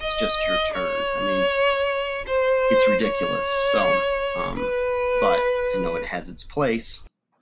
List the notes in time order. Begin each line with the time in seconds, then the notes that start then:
0.00 D#5
0.73 C#5
2.26 C5
3.00 C#5
4.55 B4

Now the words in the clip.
it's just your turn. I mean, it's ridiculous. So, um, but I know it has its place.